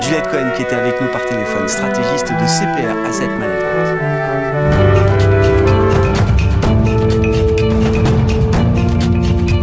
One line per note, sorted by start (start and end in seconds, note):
0.00 0.59 F#3
0.00 1.68 F#4
0.00 0.28 B4
0.00 0.58 E5
0.34 0.58 A#4
0.58 1.43 B3
0.58 2.82 B4
0.58 1.70 D#5
1.44 1.72 A3
1.70 1.99 G3
1.70 2.27 B3
1.70 2.26 E5
1.99 2.27 F#3
2.27 2.84 E3
2.27 3.39 E4
2.27 2.82 G5
2.82 3.11 A3
2.82 5.07 A4
2.82 3.38 C#5
3.11 3.36 G3
3.36 3.64 F#3
3.36 3.96 F#4
3.36 3.96 D5
3.71 3.97 E3
3.96 4.25 D3
3.96 4.52 G4
3.96 4.52 E5
4.25 4.52 C#3
4.52 5.06 D3
4.52 5.04 F#4
4.52 5.08 D5
5.04 5.62 G#3
5.04 6.16 E4
5.04 5.64 B4
5.04 5.62 E5
5.62 6.21 A3
5.62 6.20 A4
5.62 6.18 C5